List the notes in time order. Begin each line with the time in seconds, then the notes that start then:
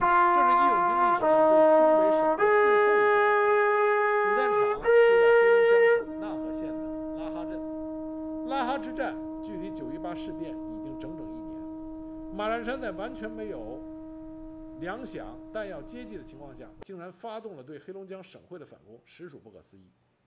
0.01 F4
1.20 D#4
2.37 G#4
4.83 A#4
6.00 D#4